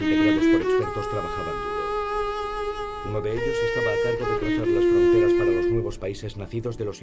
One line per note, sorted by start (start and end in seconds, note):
0.00 0.40 D#4
0.40 0.61 E4
0.62 0.82 F#4
0.82 3.35 G#4
3.36 4.21 A#4
4.21 4.41 G#4
4.41 4.62 D#4
4.63 5.90 F4